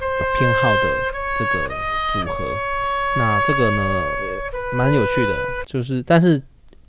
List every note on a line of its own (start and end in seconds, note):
0.00 1.12 C5
1.12 1.68 C#5
1.68 2.25 D#5
2.25 4.51 C#5
4.52 5.64 B4